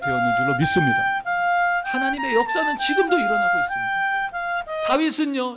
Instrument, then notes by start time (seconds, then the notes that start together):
clarinet
0.00 F5
0.60 G5
1.24 F5
1.83 G5
2.16 A#5
2.46 A5
2.77 G5
3.08 F5
3.68 G5
4.32 F5
4.66 D#5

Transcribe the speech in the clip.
되었는 줄로 믿습니다. 하나님의 역사는 지금도 일어나고 있습니다. 다윗은요